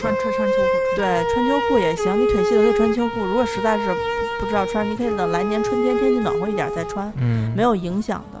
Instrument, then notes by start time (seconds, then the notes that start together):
violin
0.00 C5
0.98 A#4
1.97 G#4
2.97 A#4
5.02 G#4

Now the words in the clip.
穿穿穿秋裤，穿对，穿秋裤也行，你腿细的可以穿秋裤。如果实在是不不知道穿，你可以等来年春天天气暖和一点再穿，嗯，没有影响的。